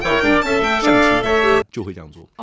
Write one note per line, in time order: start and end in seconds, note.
0.00 0.22 E4
0.00 0.44 A#4
0.00 0.23 C#5
0.00 0.40 G5
0.22 0.42 D4
0.22 0.44 D5
0.41 0.61 C#4
0.41 1.42 A4
0.41 0.82 E5
0.41 0.61 A5
0.61 0.81 A3
0.61 0.83 G5
0.81 1.21 D4
0.81 1.22 D5
0.81 1.22 F5
1.22 1.62 A3
1.22 1.62 C#5
1.22 1.62 E5
1.42 1.62 G4